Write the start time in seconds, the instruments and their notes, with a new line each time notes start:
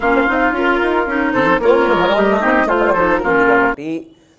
0.00 bassoon A#3, clarinet C#4, oboe F4, flute F5
0.27 bassoon C4, clarinet D#4
0.51 bassoon C#4, clarinet F4, flute A#4
0.82 bassoon D#4
1.06 bassoon C#4, clarinet D#4
1.33 bassoon C4, oboe A4, flute C5
1.58 bassoon A#3, clarinet F4, oboe A#4, flute C#5
1.87 bassoon G#3
2.14 bassoon G3, clarinet G4, flute D#5
2.40 bassoon C4, clarinet D#4, oboe G4
2.67 bassoon A3, oboe F4, clarinet F4, flute C5
2.92 bassoon F3, clarinet D#4, oboe A4
3.18 bassoon A#3, clarinet C#4, oboe F4, flute A#4